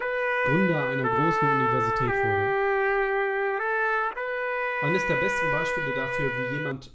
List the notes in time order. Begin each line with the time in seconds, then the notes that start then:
0.00 B4
1.03 A4
2.06 G4
3.59 A4
4.16 B4